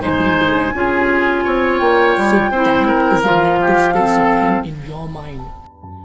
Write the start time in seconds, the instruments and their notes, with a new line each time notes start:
0.00 bassoon G#3, clarinet D#4, oboe C5, flute G#5
0.73 bassoon C#4, clarinet F4, oboe G#4
1.44 bassoon C4, oboe C#5
1.78 bassoon A#3, flute G5
2.17 bassoon G3
2.50 bassoon C4, clarinet E4, oboe C5
2.87 oboe A#4
3.22 bassoon F3, clarinet F4, flute F5
3.61 oboe G4
3.93 clarinet C4, oboe A4